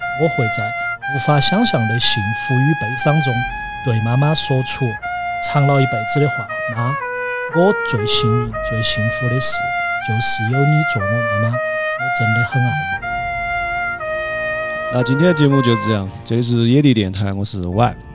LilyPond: \new Staff \with { instrumentName = "trumpet" } { \time 4/4 \tempo 4 = 120 f''2 g''2 | gis''2 g''4 gis''4~ | gis''2 f''2~ | f''4 dis''8 cis''8 b'4 ais'4 |
gis'4 dis''2 f''4 | g''4 f''4 d''4 dis''4 | f''4 g''4 f''2 | dis''2 ais'4 c''4 | }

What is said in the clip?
我会在无法想象的幸福与悲伤中，对妈妈说出藏了一辈子的话：妈，我最幸运、最幸福的事，就是有你做我妈妈。我真的很爱你。” 那今天的节目就是这样，这里是野地电台，我是 Y，